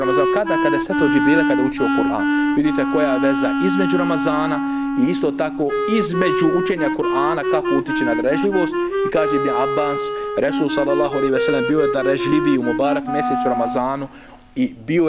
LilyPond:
\new Staff \with { instrumentName = "clarinet" } { \time 4/4 \tempo 4 = 138 fis'4 e'4 d'2 | cis'4 d'4 cis'2~ | cis'1~ | cis'4 gis'4 fis'4. dis'8 |
f'4 fis'8 f'8 dis'4 cis'8 dis'8 | f'8 g'8 gis'2. | cis'8 dis'8 f'8 gis'8 ais'4 gis'8 fis'8 | f'4 dis'8 cis'8 b2 | }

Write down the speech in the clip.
Ramazana. Kada? Kada je Sveto Džibrile, kada je učio Kur'an. Vidite koja je veza između Ramazana i isto tako između učenja Kur'ana kako utiče na drežljivost. I kaže Ibn Abbas, Resul sallallahu alaihi ve sellem bio je da u Mubarak mjesecu Ramazanu i bio